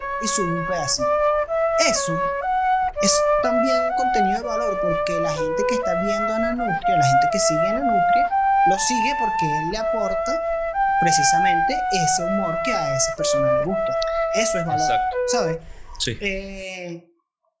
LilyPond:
\new Staff \with { instrumentName = "flute" } { \time 4/4 \tempo 4 = 123 cis''2 d''4 e''4 | cis''4 fis''4 d''4 e''4 | fis''4 d''2 b'4 | e''4. f''16 g''16 f''4 e''4 |
f''4 g''4 a''2 | e''2 g''2 | fis''4 e''2 d''4 | e''2 fis''4 b'4 | }